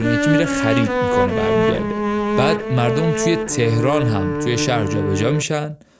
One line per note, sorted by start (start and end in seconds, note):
0.02 0.43 D4
0.43 0.86 C#4
0.86 1.29 B3
1.29 1.73 A3
1.77 2.59 G#3
2.59 3.46 A3
3.48 5.42 D3